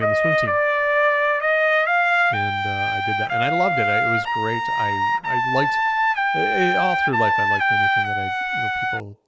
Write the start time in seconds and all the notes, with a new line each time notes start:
0.00 D#5
0.47 D5
1.41 D#5
1.86 F5
2.32 G5
3.29 F5
4.24 A#5
5.23 A5
6.16 G5
7.12 A5
7.60 G5
8.04 F#5